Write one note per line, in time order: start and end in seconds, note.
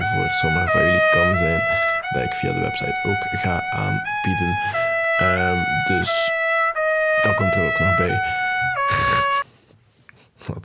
0.00 0.66 F#5
0.66 1.33 D#5
1.33 2.01 E5
2.03 4.04 F#5
4.04 4.72 G#5
4.73 5.37 E5
5.37 6.04 F#5
6.06 6.73 E5
6.75 7.39 D#5
7.39 8.06 E5
8.08 8.75 F#5
8.75 9.42 C#5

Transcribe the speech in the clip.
voor sommigen van jullie kan zijn. Dat ik via de website ook ga aanbieden. Um, dus dat komt er ook nog bij. What